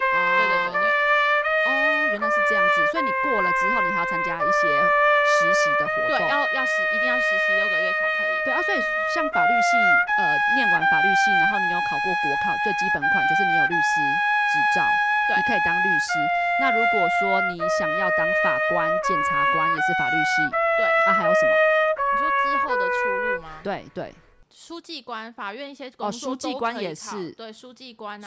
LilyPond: \new Staff \with { instrumentName = "trumpet" } { \time 4/4 \tempo 4 = 82 c''4 d''4 dis''4 d''4 | c''2 d''2 | dis''1~ | dis''8. f''4 gis''4 g''4 gis''16~ |
gis''4.~ gis''16 g''4 gis''4~ gis''16~ | gis''2 f''2 | dis''2 cis''4 fis''4 | e''4 dis''4 cis''4 b'4 | }